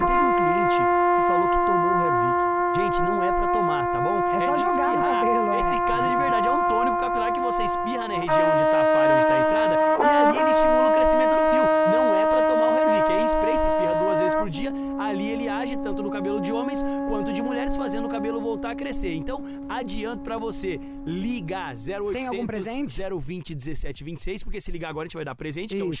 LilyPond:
\new Staff \with { instrumentName = "trombone" } { \time 4/4 \tempo 4 = 87 f'1~ | f'1~ | f'1 | dis'2~ dis'8 d'8 dis'4~ |
dis'1~ | dis'4 cis'2.~ | cis'1~ | cis'1 | }